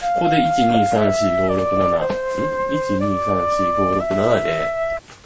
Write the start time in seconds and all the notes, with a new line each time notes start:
0.00 F5
0.99 E5
1.48 D5
2.00 C5
2.99 D5
3.99 E5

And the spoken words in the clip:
こで1、2、3、4、5、6、7、ん ?1、2、3、4、5、6、7で、